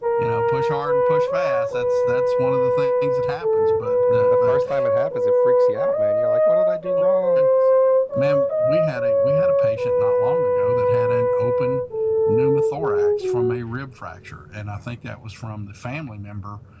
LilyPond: \new Staff \with { instrumentName = "horn" } { \time 4/4 \tempo 4 = 141 ais'2 b'4 cis''4 | b'1 | a'4 b'2 cis''4 | b'4. cis''8 dis''2 |
cis''4 c''2 cis''4 | dis''4 cis''2 b'4~ | b'1 | a'2 gis'4 fis'4 | }